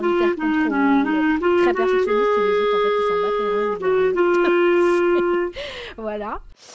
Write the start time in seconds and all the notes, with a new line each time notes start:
0.00 F4
0.37 D#4
0.69 C#4
1.04 D#4
1.40 F4
1.73 F#4
2.05 G#4
3.80 F#4
4.13 F4